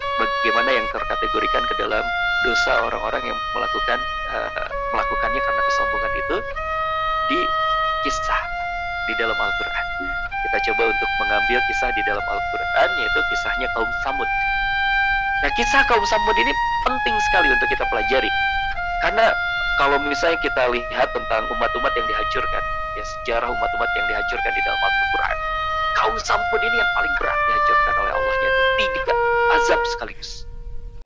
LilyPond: \new Staff \with { instrumentName = "oboe" } { \time 4/4 \tempo 4 = 64 cis''4 dis''4 f''4 dis''4~ | dis''4 cis''2 dis''4~ | dis''4 f''2 g''4~ | g''4 f''2 g''4~ |
g''8 gis''8 ais''4 gis''4 g''4 | f''2 dis''2~ | dis''4 f''4 g''4 dis''4 | f''4 d''4 c''4 ais'4 | }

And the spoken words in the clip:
bagaimana yang terkategorikan ke dalam dosa orang-orang yang melakukan uh, melakukannya karena kesombongan itu di kisah di dalam Al-Quran. Kita coba untuk mengambil kisah di dalam Al-Quran, yaitu kisahnya kaum Samud. Nah, kisah kaum Samud ini penting sekali untuk kita pelajari. Karena kalau misalnya kita lihat tentang umat-umat yang dihancurkan, ya sejarah umat-umat yang dihancurkan di dalam Al-Quran, kaum Samud ini yang paling berat dihancurkan oleh Allahnya itu tiga azab sekaligus.